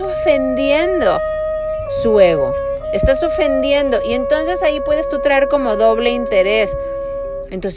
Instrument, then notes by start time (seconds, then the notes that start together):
horn
0.00 D#5
1.86 C#5
2.80 D#5
3.74 C#5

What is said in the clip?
ofendiendo su ego, estás ofendiendo. Y entonces ahí puedes tú traer como doble interés. Entonces